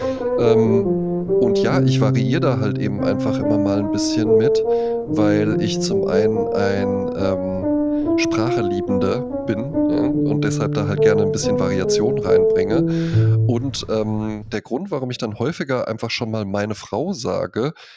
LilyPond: \new Staff \with { instrumentName = "tuba" } { \time 4/4 \tempo 4 = 142 c'8 b8 a8 g8 f4 g4 | c2. c'4 | d'4 dis'4 a4 ais4 | dis4 f4 g8 a8 ais4 |
b4 cis'4 d'4 e'4 | f'4 b4 cis'4 d'4 | d2 a4 b4 | gis4 a4 e4 a,4 | }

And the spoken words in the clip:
Ähm, und ja, ich variiere da halt eben einfach immer mal ein bisschen mit, weil ich zum einen ein ähm, Spracheliebender bin ja, und deshalb da halt gerne ein bisschen Variation reinbringe. Und ähm, der Grund, warum ich dann häufiger einfach schon mal meine Frau sage,